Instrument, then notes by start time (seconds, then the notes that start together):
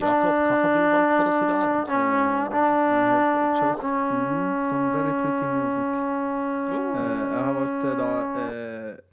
trombone
0.00 D4
1.87 C#4
2.51 D4
3.81 C#4